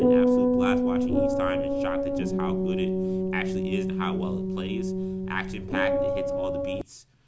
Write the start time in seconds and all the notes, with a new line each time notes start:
0.00 B3
1.12 C#4
2.19 F#3
5.71 C#4